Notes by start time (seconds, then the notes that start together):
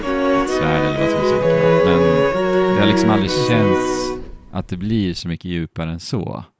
0.00 A#3 C#4 C#5
0.06 F#4
0.46 B3 D#4 D#5
0.96 G#3 E4 B4
1.18 F#4
1.39 E3 G#4 C#5
1.84 C#3
2.33 F#3 F#4 A#4
2.80 E4
3.25 B2 D#4 F#4 B4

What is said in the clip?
ett svärd eller vad tusan det kan vara. Men det har liksom aldrig Precis. känts att det blir så mycket djupare än så,